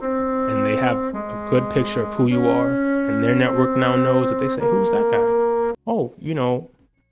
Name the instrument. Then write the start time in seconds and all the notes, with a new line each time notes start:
bassoon
0.00 C4
1.12 G#3
2.29 C#4
3.43 C4
4.59 A#3